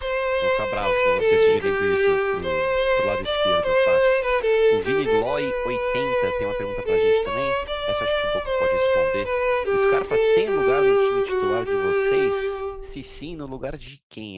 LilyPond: \new Staff \with { instrumentName = "violin" } { \time 4/4 \tempo 4 = 149 c''2 b'4 a'4 | g'2 c''2 | d''4 c''4. b'8 a'4 | g'8 a'8 b'2.~ |
b'4 a'4 cis''4 d''4~ | d''4 c''2 b'4 | g'4 a'4 g'2 | fis'4 g'2. | }